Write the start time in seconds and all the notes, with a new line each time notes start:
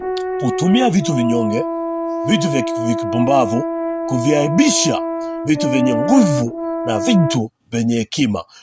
0.00 F#4
0.93 E4
5.54 D4
6.47 E4